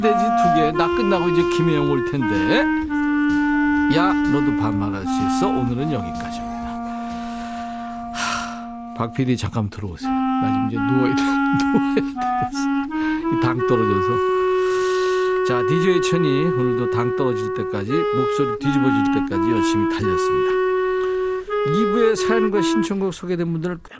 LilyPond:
\new Staff \with { instrumentName = "clarinet" } { \time 4/4 \tempo 4 = 84 ais4 f'2 dis'4 | d'2. c'4 | ais1~ | ais2 c'4 cis'4~ |
cis'4 b8 cis'8 dis'8 e'8 fis'4~ | fis'1~ | fis'4 gis'4 cis'4 e'4 | fis'2 gis'4 fis'8 e'8 | }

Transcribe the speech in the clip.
되지 두 개. 나 끝나고 이제 김혜영 올 텐데. 야 너도 반말할 수 있어? 오늘은 여기까지입니다. 하, 박PD 잠깐 들어오세요. 나 지금 이제 누워야 돼 누워야 되겠어. 이당 떨어져서. 자 DJ 천이 오늘도 당 떨어질 때까지 목소리 뒤집어질 때까지 열심히 달렸습니다 2부에 사연과 신청곡 소개된 분들은 꽤